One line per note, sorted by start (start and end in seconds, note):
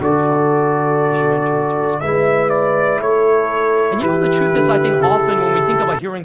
0.00 2.00 D3
0.00 2.01 F#4
0.00 2.01 A4
0.00 2.00 D5
2.00 3.00 G#3
2.00 5.99 E4
2.00 3.02 B4
2.00 2.49 E5
2.49 2.99 D5
3.00 4.00 A3
3.00 4.01 A4
3.00 4.01 C#5
4.01 4.51 E3
4.01 5.99 G4
4.01 5.01 B4
4.51 4.97 D3
4.97 5.97 C#3
4.97 5.99 A4